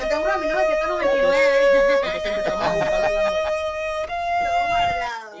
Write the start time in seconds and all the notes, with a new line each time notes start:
0.00 D#5
1.02 C#5
2.03 D#5
4.08 F5